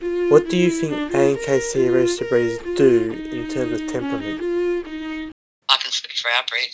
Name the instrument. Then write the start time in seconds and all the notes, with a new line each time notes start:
viola
0.01 F4
0.45 E4
0.89 D4
1.09 F4
1.35 A#4
1.75 F4
2.17 A#4
2.64 F4
3.11 D#4
3.99 C#4
4.20 D#4
4.38 F4
4.85 D#4